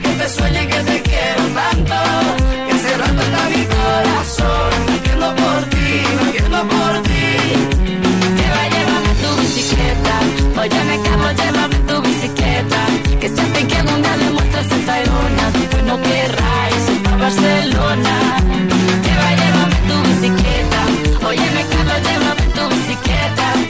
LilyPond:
\new Staff \with { instrumentName = "cello" } { \time 4/4 \tempo 4 = 85 ais2. c'4 | cis'4 a4 ais4 c'4 | cis'4 gis4 cis4 fis4 | gis4 cis2 gis4 |
cis1~ | cis4 cis'4 c'4 ais4 | g4 gis4 fis4 f4 | fis4 d4 dis4 ais,4 | }